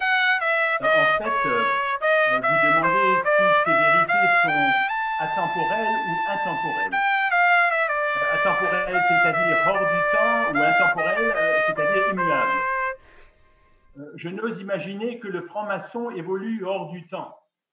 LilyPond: \new Staff \with { instrumentName = "trumpet" } { \time 4/4 \tempo 4 = 148 fis''4 e''4 dis''4 cis''4~ | cis''4 dis''4 e''4 c''4 | d''4 e''4 f''4 g''4 | a''1~ |
a''4 g''4 f''4 e''8 d''8~ | d''2 f''4 e''4 | d''2 f''4 dis''8 d''8 | dis''4 d''4 c''2 | }